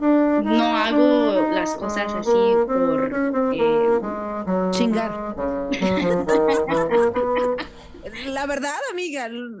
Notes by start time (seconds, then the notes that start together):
0.00 D4
0.43 D#4
0.90 D4
1.33 D#4
1.81 G#3
2.24 A#3
2.66 C4
3.10 C#4
3.32 C4
3.57 A#3
4.01 G#3
4.45 F#3
4.89 G#3
5.36 C#3
5.80 F#3
6.01 F3
6.26 D#3
6.67 E3
6.89 A#3
7.12 B3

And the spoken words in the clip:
no hago las cosas así por... Eh, Chingar. la verdad, amiga,